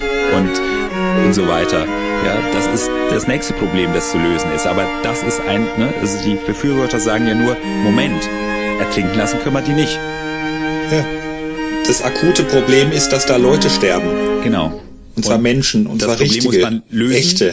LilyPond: <<
  \new Staff \with { instrumentName = "violin" } { \time 4/4 \tempo 4 = 130 f''4 fis''4 cis''4 dis''4 | f''2 dis''4 f''4~ | f''1~ | f''2~ f''8 g''4.~ |
g''8 ais''4 gis''4. f''4~ | f''8 g''2.~ g''8~ | g''4 ais''4 gis''4 fis''4 | f''4 dis''2. | }
  \new Staff \with { instrumentName = "violin" } { \time 4/4 gis'4 fis'4 ais'8 gis'8 fis'4 | b'4 ais'4 fis'4 ais'4~ | ais'1~ | ais'1~ |
ais'4. c''2 ais'8~ | ais'1~ | ais'2 gis'2~ | gis'4 ais'4 gis'2 | }
  \new Staff \with { instrumentName = "viola" } { \time 4/4 cis'2 fis'8 e'8 dis'4~ | dis'4 d'4 dis'4 d'4~ | d'1~ | d'2~ d'8 dis'4.~ |
dis'2.~ dis'8 d'8~ | d'8 dis'2.~ dis'8~ | dis'1 | cis'2 c'2 | }
  \new Staff \with { instrumentName = "cello" } { \time 4/4 cis'8 b8 ais8 gis8 fis4 b8 ais8 | gis4 ais8 b4. ais4~ | ais1~ | ais2~ ais8 dis'4.~ |
dis'8 g4 gis2 ais8~ | ais8 dis2.~ dis8~ | dis4 dis'4 c'2 | cis'4 g4 gis2 | }
>>